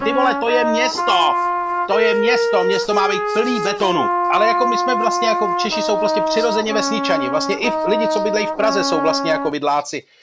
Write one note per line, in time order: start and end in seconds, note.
0.00 0.46 C#4
0.46 0.94 D#4
0.96 1.89 F4
1.89 2.84 A#4
2.88 3.80 G#4
3.80 5.70 F4
5.70 6.65 D#4
6.66 7.61 C#4
7.63 8.57 D#4
8.57 9.52 C#4